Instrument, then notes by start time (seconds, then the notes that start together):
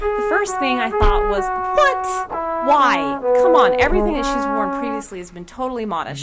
trombone
0.00 G#4
0.46 F#4
0.91 G#4
1.36 F#4
2.33 E4
2.78 C#4
3.20 B3
3.91 G#3
4.13 C#4